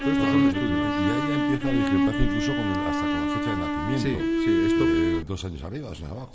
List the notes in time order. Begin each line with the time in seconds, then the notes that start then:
0.00 C#4
0.54 D4
1.61 C#4
2.10 D4
4.18 E4